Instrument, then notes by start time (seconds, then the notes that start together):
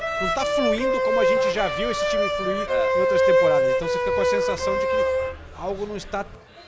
violin
0.00 E5
0.38 D5
0.78 C5
1.56 D5
2.67 C5
3.81 B4
4.58 C5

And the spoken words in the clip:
não tá fluindo como a gente já viu esse time fluir É. em outras temporadas. Então você fica com a sensação de que algo não está